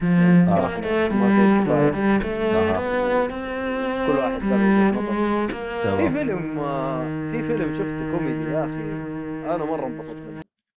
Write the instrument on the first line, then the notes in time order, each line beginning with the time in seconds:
cello
0.01 F3
0.59 A#3
0.83 A3
1.10 G3
1.65 D3
1.93 G3
2.22 A3
2.75 B3
3.30 C4
4.41 G3
4.93 G#3
5.51 A#3
6.07 D#3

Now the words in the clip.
يعني آه. شرحنا ما فيه الكفايه أها. و- وكل واحد قال وجهة نظره. في تمام. فيلم آه، في فيلم شفته كوميدي يا أخي أنا مرة انبسطت منه.